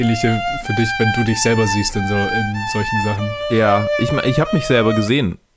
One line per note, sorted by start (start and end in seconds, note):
0.00 0.63 F5
0.63 1.26 G5
1.26 1.90 A5
1.93 2.54 G5
2.54 3.17 A5
3.18 4.44 D5
4.44 5.08 D#5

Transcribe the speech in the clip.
ähnliche für dich, wenn du dich selber siehst in so in solchen Sachen. Ja, ich, ich habe mich selber gesehen.